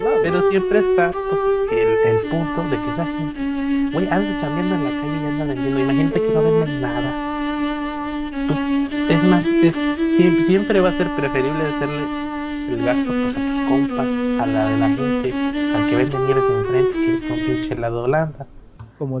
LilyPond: \new Staff \with { instrumentName = "viola" } { \time 4/4 \tempo 4 = 108 a'8 g'8 fis'4 g'4 a'4 | d'2 cis'4 d'4~ | d'2 cis'4 a4 | d'2. cis'4 |
d'4 e'8 d'8 e'4 d'4~ | d'2. cis'8 b8 | cis'4 b4 cis'4 b8 cis'8 | d'4 g'4 fis'8 e'8 dis'4 | }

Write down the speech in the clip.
lado. Pero siempre está pues, el, punto de que esa gente, güey, anda chambeando en la calle y anda vendiendo. Imagínate que no venden nada. Pues es más, es siempre, va a ser preferible hacerle el gasto pues a tus compas, a la de la gente, al que vende nieves enfrente y quiere por un pinche helado de Holanda. Como